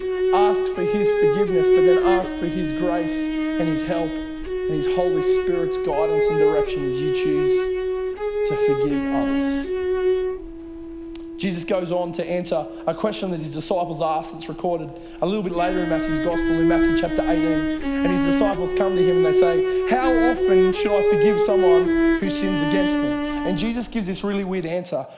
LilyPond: \new Staff \with { instrumentName = "viola" } { \time 4/4 \tempo 4 = 81 fis'4 gis'4 fis'8. f'16 dis'4~ | dis'2 fis'2 | gis'4 fis'2 gis'4 | cis'4 fis'4 e'2~ |
e'1~ | e'4 dis'4 e'4 dis'4 | cis'4 fis'2 e'8 fis'8 | gis'4 fis'8 e'8 d'2 | }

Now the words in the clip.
ask for his forgiveness, but then ask for his grace and his help and his Holy Spirit's guidance and direction as you choose to forgive others. Jesus goes on to answer a question that his disciples asked that's recorded a little bit later in Matthew's gospel in Matthew chapter 18. And his disciples come to him and they say, How often should I forgive someone who sins against me? And Jesus gives this really weird answer.